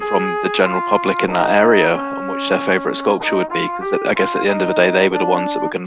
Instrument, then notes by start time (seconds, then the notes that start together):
trombone
0.00 G#4
0.64 F4
1.30 D#4
1.92 C#4
3.22 D#4
3.50 F4
3.81 G4
4.15 F4
4.47 D#4
5.13 D4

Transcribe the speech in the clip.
from the general public in that area on which their favourite sculpture would be, because I guess at the end of the day they were the ones that were going